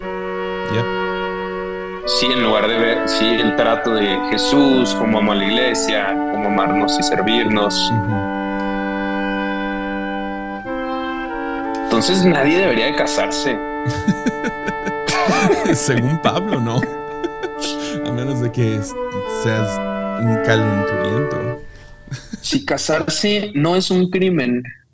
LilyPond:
<<
  \new Staff \with { instrumentName = "flute" } { \time 4/4 \tempo 4 = 89 cis''2. d''4 | e''4 fis''2 e''4~ | e''4 fis''2 a''4 | g''1~ |
g''2~ g''8. fis''4~ fis''16~ | fis''1~ | fis''1~ | fis''4 e''4. d''4. | }
  \new Staff \with { instrumentName = "oboe" } { \time 4/4 ais'2. b'4 | a'2 b'2 | a'1 | b'2.~ b'8. c''16~ |
c''8. ais'8 a'2~ a'8.~ | a'1~ | a'1 | b'2 a'2 | }
  \new Staff \with { instrumentName = "clarinet" } { \time 4/4 fis'1 | e'4 d'2. | cis'4 d'2.~ | d'2.~ d'8. e'16~ |
e'2~ e'8. d'4~ d'16~ | d'1~ | d'1~ | d'2 cis'4 fis'4 | }
  \new Staff \with { instrumentName = "bassoon" } { \time 4/4 fis2. b4 | cis'4 d'4 b4 g4 | a4 d'2 fis4 | g2.~ g8. c'16~ |
c'8. cis'2 d'4~ d'16~ | d'8. d2.~ d16~ | d2 d'4. cis'8 | b8 a8 g4 a4 d4 | }
>>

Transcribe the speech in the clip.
Yep sí, en lugar de ver, sí, el trato de Jesús, cómo amar a la iglesia, cómo amarnos y servirnos. Entonces nadie debería de casarse. Según Pablo, no. A menos de que seas un calenturiento. Si casarse no es un crimen,